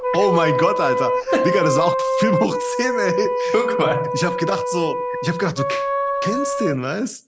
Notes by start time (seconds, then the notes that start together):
0.00 B4
1.26 C5
2.48 B4
5.54 C#5